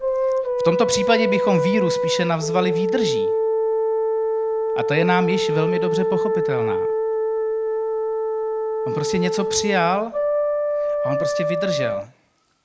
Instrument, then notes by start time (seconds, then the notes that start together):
horn
0.00 C5
0.44 B4
2.39 A4
10.11 D5